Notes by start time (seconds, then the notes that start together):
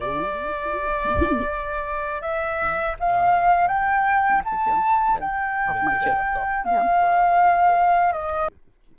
0.00 D5
2.21 E5
2.99 F5
3.67 G5
4.44 A5
5.20 G5
6.65 F5
8.12 D#5